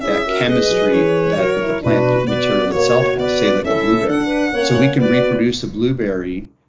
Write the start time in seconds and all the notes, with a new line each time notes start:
0.00 C#4 E4 G#4 E5
0.26 F#4 A#4
0.45 G#3 G#4 B4 D#5
0.69 F#3
0.92 E3 C#5
1.37 F#3 F#4 A#4
1.61 E4
1.81 B2 D4 F#4 B4
2.26 B3 F#4 B4 D5
2.71 A#3 C#5
3.17 B3 B4 D5
3.62 C#4 E4 A4 E5
4.06 D4 F#5
4.26 B4
4.52 A#3 C#4 C#5
4.97 B3 F#4 B4 D5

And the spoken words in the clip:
that chemistry that, that the plant material itself has, say like a blueberry. So we can reproduce a blueberry.